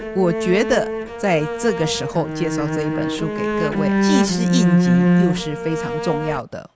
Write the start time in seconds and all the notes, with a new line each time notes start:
0.00 A3
1.07 A#3
2.14 D#3
3.18 G#3
3.74 G3
4.28 F3
5.36 A#3